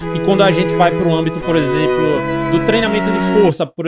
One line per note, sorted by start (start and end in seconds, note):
0.00 1.39 E3
0.00 1.40 E4
0.00 1.42 G#4
0.00 1.41 B4
1.40 2.11 B2
1.40 2.11 F#4
1.40 2.83 B4
1.40 2.12 D#5
2.11 2.82 C#2
2.11 2.81 E4
2.11 3.50 E5
2.82 3.50 F#3
2.82 3.50 C#4
2.82 3.50 A#4